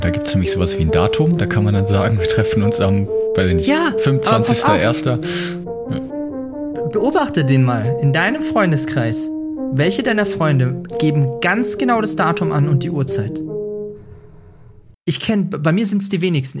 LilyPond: \new Staff \with { instrumentName = "tuba" } { \time 4/4 \tempo 4 = 138 d'4 g4 a4 f4 | ais4 a4 ais4 a4 | g4 a4 ais4 dis4 | f4 ais8 c'8 d'8 c'8 d'8 ais8 |
dis'8 d'8 c'4 ais4 dis'4~ | dis'2 c'8 ais8 gis8 g8 | f4 ais4. gis8 g8 dis8 | gis8 g8 f4 g8 dis8 gis4 | }